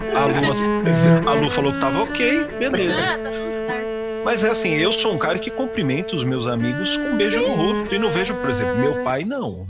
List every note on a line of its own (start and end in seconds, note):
0.00 0.41 A3
0.43 0.84 G#3
0.84 1.23 E3
1.23 1.43 A3
1.45 1.65 B3
1.65 2.06 C#4
2.07 2.49 D4
2.50 6.60 A3
6.60 7.42 D4
7.44 7.86 G#3
7.86 8.26 A#3
8.26 9.09 B3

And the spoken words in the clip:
A Lu, a Lu falou que tava ok, beleza. Ah, tá tudo certo. Mas é assim, eu sou um cara que cumprimento os meus amigos com um beijo no rosto. E não vejo, por exemplo, meu pai não.